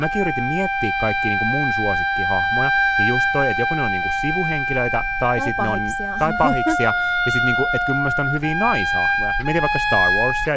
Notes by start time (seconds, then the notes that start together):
0.00 G5
6.29 F5
8.42 G5
9.44 G#5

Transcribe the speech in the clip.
mäkin yritin miettiä kaikki niinku mun suosikkihahmoja, niin just toi, että joko ne on niinku sivuhenkilöitä tai, Tai sit ne on, pahiksia. tai pahiksia. ja sitten niinku, että kyllä mun mielestä on hyviä naishahmoja. Mä mietin vaikka Star Warsia,